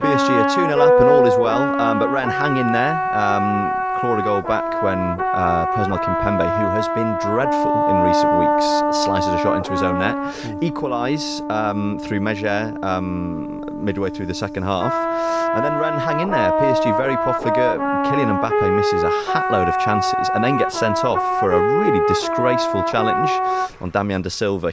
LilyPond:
\new Staff \with { instrumentName = "trombone" } { \time 4/4 \tempo 4 = 81 cis'4 b4 cis'4 fis'4~ | fis'2 e'4 fis'4 | e'2 d'2~ | d'4 cis'4 d'2~ |
d'1 | e'2 dis'4 e'8 dis'8 | cis'4 gis'4 fis'2 | e'8 fis'8 gis'4 e'4 fis'4 | }